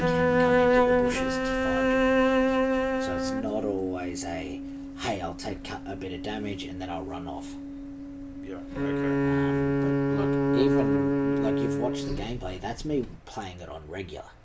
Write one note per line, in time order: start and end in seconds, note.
0.00 1.13 B3
1.14 3.40 C4
3.40 8.76 C#4
8.76 12.16 C#3